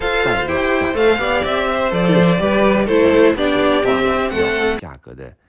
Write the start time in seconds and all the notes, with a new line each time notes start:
0.00 F4 A4 C5 F5
0.46 E4 G4 G5
0.94 A3 A4 F5
1.18 B3 G4 D5
1.44 C4 E5
1.72 C5
1.90 F3 A4 D5
2.38 G3 G4 B4
2.85 A3 E4 A4 C5
3.35 B3 D4 G4 D5
3.82 C4 E5
4.29 A3 A4 F#5